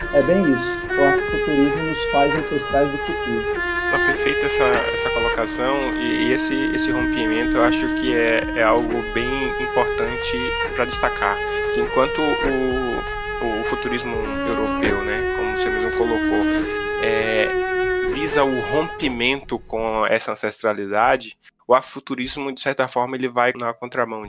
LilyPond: \new Staff \with { instrumentName = "cello" } { \time 4/4 \tempo 4 = 101 f'4. fis'8 gis'4 ais'4 | gis'2 f'4 gis'4 | ais'4 dis'2.~ | dis'2. gis'4~ |
gis'4 ais'4 gis'2 | ais'4 gis'2. | cis'4 fis'2 dis'4 | gis'4 fis'4. gis'16 a'16 gis'4 | }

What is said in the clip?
É bem isso. O afuturismo nos faz ancestrais do futuro. Não, perfeita essa, essa colocação e, e, esse, esse rompimento eu acho que é, é algo bem importante para destacar. Que enquanto o, o futurismo europeu, né, como você mesmo colocou, é, visa o rompimento com essa ancestralidade, o afrofuturismo, de certa forma, ele vai na contramão